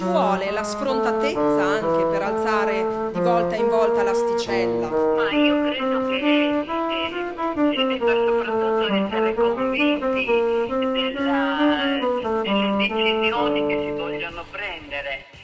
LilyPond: \new Staff \with { instrumentName = "bassoon" } { \time 4/4 \tempo 4 = 135 fis4 gis4 a4 d4 | e4 a2 f4 | ais2 ais,4 dis4 | d'4 c'4 d'4 e'4 |
f'8 e'8 d'8 c'8 ais4 a4 | g8 a8 ais8 c'8 d'8 c'8 ais4 | c'4 cis'4 d'8 cis'8 b8 a8 | g4 a4 d2 | }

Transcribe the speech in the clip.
vuole? La sfrontatezza anche per alzare di volta in volta l'asticella? Ma io credo che ehm, si debba soprattutto essere convinti della, delle decisioni che si vogliono prendere